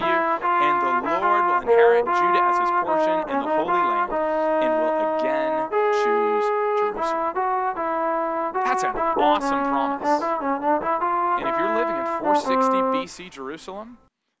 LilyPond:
\new Staff \with { instrumentName = "trombone" } { \time 4/4 \tempo 4 = 147 e'4 f'4. e'8 f'4 | ais4 f'2 dis'4 | cis'8 dis'8 f'4 dis'2~ | dis'2 gis'2~ |
gis'4 e'4 fis'4 e'4~ | e'4 fis'4 e'8 d'8 cis'4~ | cis'8 d'8 e'8 cis'8 d'8 e'8 f'4 | e'2 d'8 c'4. | }